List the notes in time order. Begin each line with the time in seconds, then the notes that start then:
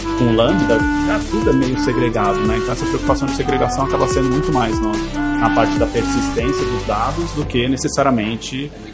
0.00 E4
0.42 D4
1.26 E4
1.70 D4
1.89 E4
2.14 F#4
2.75 E4
2.98 D4
3.16 C#4
3.41 B3
3.81 F#4
4.65 E4
5.11 D4
5.93 C#4
6.39 F#4